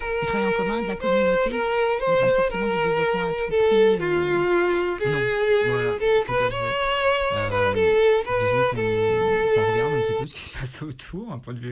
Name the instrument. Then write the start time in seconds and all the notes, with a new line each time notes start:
violin
0.00 A#4
1.00 C5
1.51 A#4
2.00 C5
2.50 A#4
3.50 A4
3.99 F4
4.99 G#4
6.00 A4
6.27 B4
6.50 C#5
7.50 B4
7.74 A4
8.25 B4
8.75 A4